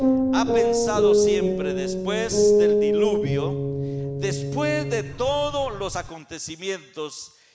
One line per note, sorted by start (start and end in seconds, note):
0.00 0.46 C4
0.47 0.93 A#3
0.94 1.38 G#3
1.38 2.30 F#3
2.32 3.23 G#3
3.23 5.08 C#3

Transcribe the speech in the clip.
ha pensado siempre después del diluvio, Después de todos los acontecimientos,